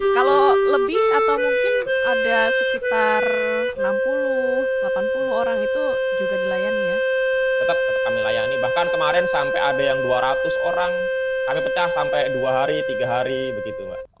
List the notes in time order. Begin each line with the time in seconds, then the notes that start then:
0.00 G4
0.92 A4
1.37 B4
1.85 C5
2.81 B4
3.75 C5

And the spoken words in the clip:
Kalau lebih atau mungkin ada sekitar 60, 80 orang itu juga dilayani ya? Tetap tetap kami layani. Bahkan kemarin sampai ada yang 200 orang kami pecah sampai dua hari, tiga hari begitu, Mbak.